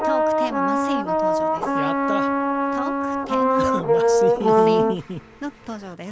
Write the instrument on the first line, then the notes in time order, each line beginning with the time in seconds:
trombone
0.00 D#4
0.50 C#4
1.05 D#4
1.64 C#4
3.27 C4
3.85 A#3
4.41 A3